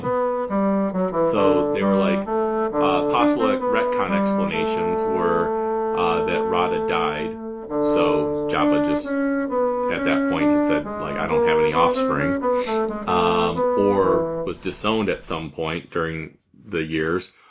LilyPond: \new Staff \with { instrumentName = "bassoon" } { \time 4/4 \tempo 4 = 133 b4 g4 fis8 e8 d4 | g4 a4 d4 d'8 c'8 | b4 g4 a2~ | a1~ |
a4 d2 d'4 | cis'4 b4 cis'4 d'4 | gis4 ais4 b8 c'8 cis'8 b8 | a8 gis8 a4 b4 e4 | }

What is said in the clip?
um, so they were like, uh, possible retcon explanations were, uh, that Rotta died. So Jabba just, at that point had said, like, I don't have any offspring. Um, or was disowned at some point during the years.